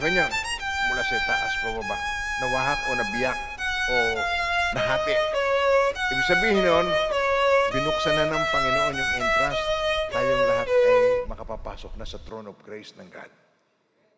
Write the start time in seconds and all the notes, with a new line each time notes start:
0.00 G5
0.31 A5
0.43 A#5
0.59 G5
1.81 G#5
3.57 F#5
4.15 F5
4.75 D#5
5.33 C#5
5.95 F#5
6.54 D#5
7.11 C#5
7.71 D#5
8.33 E5
8.93 F#5
9.19 E5
9.50 D#5
10.11 C#5
10.66 B4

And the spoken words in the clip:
Sabi niyo, mula sa itaas pababa. Nawahak o nabiyak o nahati. Ibig sabihin nun, binuksan na ng Panginoon yung entrance, tayong lahat ay makapapasok na sa throne of grace ng God.